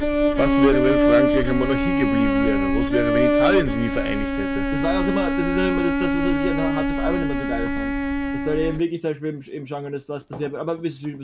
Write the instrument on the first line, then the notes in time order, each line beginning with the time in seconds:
viola
0.00 D4
0.36 C#4
0.71 D4
1.44 C#4
2.90 D4
3.66 C#4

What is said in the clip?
Was wäre, wenn Frankreich eine Monarchie geblieben wäre? Was wäre, wenn Italien sie nie vereinigt hätte? Das war ja auch immer, das ist auch immer das, das was ich an Hearts of Iron immer so geil fand. Dass da eben wirklich zum Beispiel im, im Genre ist, was passiert, aber wir, wir